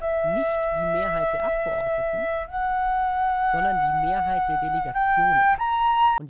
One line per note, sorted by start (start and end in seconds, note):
0.00 2.47 E5
2.47 4.93 F#5
4.93 5.55 G5
5.58 6.18 A#5